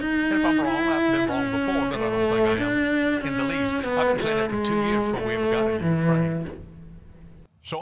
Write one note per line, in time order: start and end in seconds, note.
0.00 0.65 D#4
0.65 1.28 E4
1.28 1.93 C#4
1.94 2.58 A3
2.58 3.21 D4
3.21 3.83 C#4
3.83 4.16 B3
4.21 4.50 A3
4.50 5.14 G#3
5.19 5.80 A3
5.80 6.45 E3